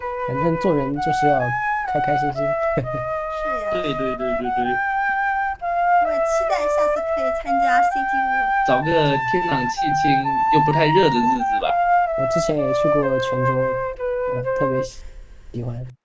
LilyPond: \new Staff \with { instrumentName = "flute" } { \time 4/4 \tempo 4 = 129 b'2 fis''4 gis''4 | fis''4 e''4 dis''2~ | dis''4 e''8 fis''8 g''2 | f''4 e''4 d''4 e''4 |
f''4 g''2 a''4~ | a''4 g''4 a''4 ais''4 | a''8 g''8 f''4 e''4 d''4 | c''2 b'4 c''4 | }